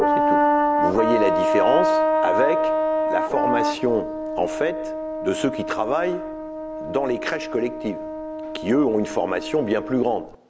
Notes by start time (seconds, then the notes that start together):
0.00 D4
0.96 D#4
3.32 D4
3.75 D#4